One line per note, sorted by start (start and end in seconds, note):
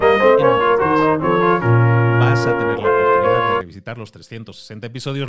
0.00 0.20 G3
0.00 0.19 A#3
0.00 0.18 A#4
0.00 0.40 D#5
0.18 0.39 A3
0.18 0.40 C4
0.18 0.58 C5
0.39 0.79 A#3
0.39 0.60 C#4
0.39 0.79 C#5
0.60 0.78 F4
0.60 1.21 A#4
0.78 1.21 D#3
0.78 0.98 F#4
0.78 1.19 C5
1.01 1.19 D#4
1.19 1.62 F3
1.19 1.39 C4
1.19 1.59 A4
1.19 1.60 C#5
1.40 1.60 F4
1.59 2.42 A#2
1.59 2.80 C#4
1.59 2.80 F4
1.59 2.81 A#4
2.42 2.81 A#3
2.81 3.21 A3
2.81 3.61 F4
2.81 3.41 C5
2.81 3.22 C5
3.22 3.61 A#3
3.22 3.61 C#5
3.41 3.61 A#4